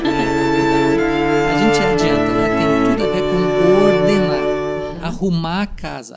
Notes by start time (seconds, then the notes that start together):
0.00 C#3 E4 A4 A5
0.97 D3 F5
1.51 D4
1.98 A2 E5
2.49 C#4
2.97 D3 F#4 D5